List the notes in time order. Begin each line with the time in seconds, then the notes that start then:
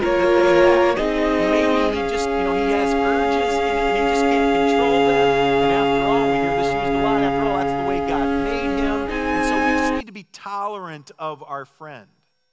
0.00 A#3 F4 A#4 C#5
0.95 C4 D#4 G#4 D#5
1.91 C#4 F5
4.80 C#3
8.12 C#4
9.08 C4 D#4 G#5